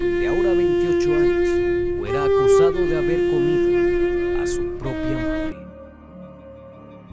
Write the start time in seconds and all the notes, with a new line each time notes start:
0.00 F4
2.06 G4
2.73 F4
4.84 D#4